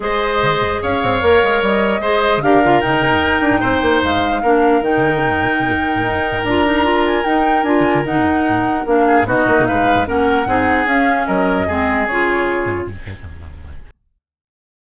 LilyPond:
<<
  \new Staff \with { instrumentName = "flute" } { \time 4/4 \tempo 4 = 149 dis''2 f''2 | dis''2 f''4 g''4~ | g''2 f''2 | g''1 |
ais''4. gis''8 g''4 gis''4 | fis''2 f''4 dis''4 | f''4 fis''2 f''4 | dis''2 cis''2 | }
  \new Staff \with { instrumentName = "oboe" } { \time 4/4 c''2 cis''2~ | cis''4 c''4 ais'2~ | ais'4 c''2 ais'4~ | ais'1~ |
ais'1~ | ais'2~ ais'8 gis'8 fis'4 | b'4 ais'4 gis'2 | ais'4 gis'2. | }
  \new Staff \with { instrumentName = "clarinet" } { \time 4/4 gis'2. ais'4~ | ais'4 gis'4 g'8 f'8 dis'4~ | dis'2. d'4 | dis'1 |
f'8 dis'8 f'4 dis'4 f'4 | dis'2 d'4 dis'4~ | dis'4 cis'4 dis'4 cis'4~ | cis'4 c'4 f'2 | }
  \new Staff \with { instrumentName = "bassoon" } { \time 4/4 gis2 cis'8 c'8 ais8 gis8 | g4 gis4 d'4 dis'4~ | dis'8 d'8 c'8 ais8 gis4 ais4 | dis2. dis'4 |
d'2 dis'4 d'4 | dis'2 ais4 b8 ais8 | gis4 ais4 c'4 cis'4 | fis4 gis4 cis2 | }
>>